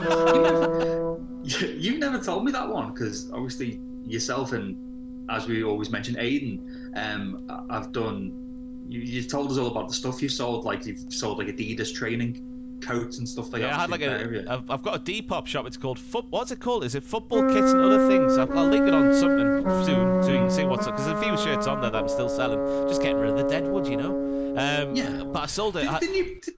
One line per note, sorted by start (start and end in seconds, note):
0.00 1.15 E3
1.15 17.31 B3
17.31 18.46 C4
18.46 19.62 C#4
19.64 20.75 F#3
20.75 21.90 G#3
21.92 25.38 C#3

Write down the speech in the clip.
you never, you, you never told me that one because obviously yourself and as we always mention, Aiden, um, I- I've done. You, you've told us all about the stuff you've sold, like you've sold like Adidas training coats and stuff like Yeah, that. I had like Super area. a. I've, I've got a Depop shop. It's called foot. What's it called? Is it football kits and other things? I'll, I'll link it on something soon so you Hmm. can see what's up. Because there's a few shirts on there that I'm still selling. Just getting rid of the deadwood, you know. Um, Yeah. But I sold it. Did, I, didn't you?